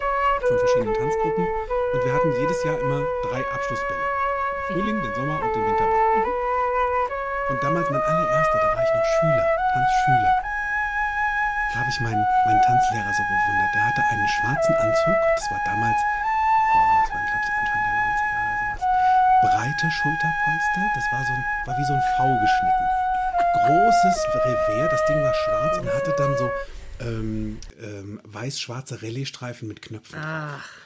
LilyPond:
\new Staff \with { instrumentName = "flute" } { \time 4/4 \tempo 4 = 72 cis''8 b'8 a'4 b'2 | cis''2~ cis''8 a'4 b'8~ | b'8 cis''4 dis''4 e''4 fis''8~ | fis''8 gis''2 fis''4 gis''8~ |
gis''4. e''4 gis''4 a''8~ | a''8 gis''2 fis''4 gis''8~ | gis''2 fis''2 | f''4 dis''2 cis''4 | }